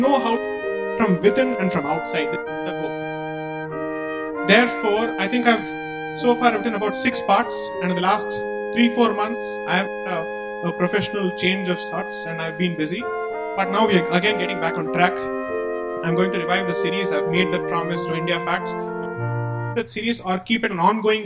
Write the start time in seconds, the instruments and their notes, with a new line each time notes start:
0.00 tuba C4, trombone D#4, horn G4, trumpet D#5
0.30 horn G#4
0.61 tuba G3, horn A#4
1.22 tuba G#3, horn C5, trumpet F5
1.85 tuba A#3, trombone D4, horn A#4
2.45 tuba D#3, trombone D#4, trumpet G5
3.69 tuba D#4, trombone G4, trumpet D#5
4.32 tuba D4, trombone F4, trumpet F5
4.94 trombone D#4, tuba D#4, trumpet G5
5.57 tuba D#3
6.18 tuba D#4
6.49 tuba D4
6.80 tuba C4, horn C5
7.10 tuba A#3, trumpet G#5
7.39 tuba G#3, horn C#5, trumpet A#5
7.73 tuba G3
8.03 tuba G#3, horn C5, trumpet G#5
12.99 tuba A3, trombone F4, trumpet F5
13.32 trombone D#4
13.59 tuba A#3, trombone C#4, horn A#4
14.22 tuba B3, trombone D4, horn G#4
14.52 horn G4
14.84 tuba C4, trombone C4, trumpet D#5
15.47 tuba A3, horn F4
16.05 tuba A#3, trombone A#3, trumpet D5
16.68 tuba G3, horn G4
17.33 tuba D#3, trumpet C5
17.62 trumpet D5
17.77 trumpet D#5
17.91 tuba F3, horn F4, trumpet C5
18.57 trombone A3
18.86 trumpet A#4
19.16 tuba A#2, trombone D4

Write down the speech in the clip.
know how from within and from outside this is the goal therefore i think i've so far written about six parts and in the last three four months i have had a, a professional change of sorts and i've been busy but now we're again getting back on track i'm going to revive the series i've made that promise to IndiaFacts that series or keep it an ongoing